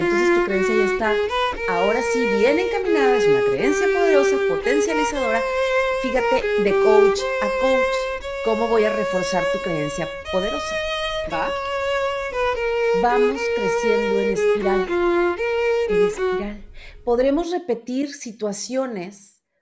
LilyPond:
\new Staff \with { instrumentName = "violin" } { \time 4/4 \tempo 4 = 117 f'4 fis'4 gis'8 b'8 ais'4~ | ais'4. gis'4. g'4~ | g'4 gis'8 ais'8 c''2 | ais'8 gis'8 g'4 c''2 |
cis''1 | dis''2 cis''2 | b'8 ais'4 gis'8 ais'2 | gis'8 fis'8 f'4 ais'4 gis'8 fis'8 | }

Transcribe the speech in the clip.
Entonces tu creencia ya está ahora sí bien encaminada, es una creencia poderosa, potencializadora. Fíjate, de coach a coach, ¿cómo voy a reforzar tu creencia poderosa? Va. Vamos creciendo en espiral, en espiral. Podremos repetir situaciones,